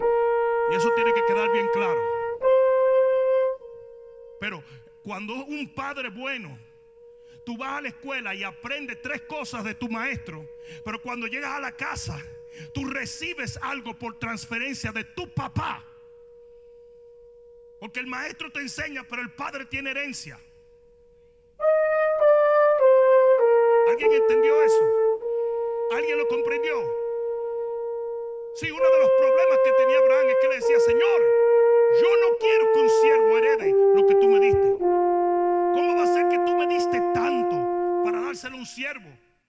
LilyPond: \new Staff \with { instrumentName = "horn" } { \time 4/4 \tempo 4 = 50 ais'2 c''4 ais'4~ | ais'1~ | ais'1~ | ais'1~ |
ais'2 dis''8 d''8 c''8 ais'8 | a'4 ais'2. | c''4. ais'4. a'4 | g'4 f'2. | }